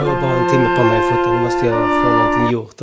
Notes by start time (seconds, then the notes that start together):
0.00 F4 C5 A5
0.07 F3
0.82 F4
1.69 D4 D5 A#5